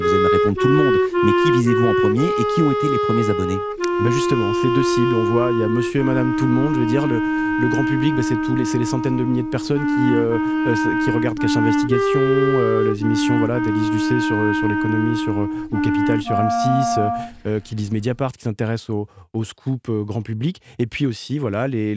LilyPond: \new Staff \with { instrumentName = "clarinet" } { \time 4/4 \tempo 4 = 111 gis'4 fis'4 f'4 fis'4 | gis'2. f'4~ | f'2. dis'4~ | dis'1~ |
dis'2 d'4 dis'4~ | dis'4 d'4 g'2 | d'4 dis'2.~ | dis'4 d'4 ais2 | }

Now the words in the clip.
Vous allez me répondre tout le monde, mais qui visez-vous en premier et qui ont été les premiers abonnés? Bah justement, ces deux cibles, on voit, il y a monsieur et madame tout le monde, je veux dire, le, grand public, bah c'est les, les centaines de milliers de personnes qui, euh, euh, qui regardent Cache Investigation, euh, les émissions voilà, d'Élise Lucet sur, sur l'économie ou Capital sur M6, qui lisent Mediapart, qui s'intéressent au, au, scoop grand public, et puis aussi voilà, les,